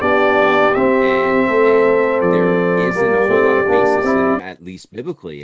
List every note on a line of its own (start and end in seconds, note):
0.00 0.74 B3
0.00 0.74 D4
0.00 1.46 G4
0.00 0.74 D5
0.74 2.93 C4
0.74 1.47 C4
0.74 2.20 E5
1.46 2.21 A3
1.46 2.93 A4
2.21 2.94 F3
2.21 4.39 D5
2.93 3.28 G3
2.93 3.28 A#3
2.93 4.39 G4
3.28 3.64 A3
3.28 3.64 C4
3.64 4.03 A#3
3.64 4.01 D4
4.03 4.39 C4
4.03 4.39 E4